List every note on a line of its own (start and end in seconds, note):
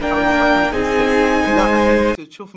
0.00 0.72 A#3
0.00 0.71 D4
0.00 0.72 A#4
0.00 0.72 G5
0.71 1.44 C4
0.71 2.15 D#4
0.71 1.43 G#4
0.71 2.15 G#5
1.43 2.15 G#3
1.43 2.15 C5